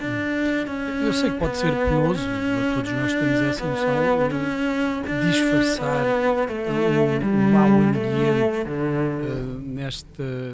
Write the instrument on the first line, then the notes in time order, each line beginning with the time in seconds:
cello
0.00 D4
0.66 C#4
1.43 B3
2.15 C#4
2.85 D4
3.58 B3
4.30 C#4
5.07 D4
5.77 B3
6.48 A3
7.22 G3
7.94 A3
8.65 D3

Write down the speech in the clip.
Hum. Eu sei que pode ser penoso, e todos nós temos essa noção, uh, disfarçar uh, um, um mau ambiente uh, nesta